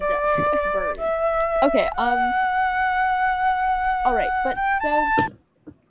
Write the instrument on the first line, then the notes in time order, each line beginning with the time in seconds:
flute
0.00 D5
0.97 E5
1.93 F#5
4.55 G5
4.79 A5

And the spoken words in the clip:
Burned. Okay, um All right, but so